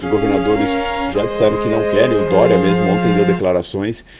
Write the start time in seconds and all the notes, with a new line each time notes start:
0.00 C#4 G#4 F5
0.54 A#4
1.13 G#3 G#4 C5 D#5
2.28 F3 F5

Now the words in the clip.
Os governadores já disseram que não querem. O Dória mesmo ontem deu declarações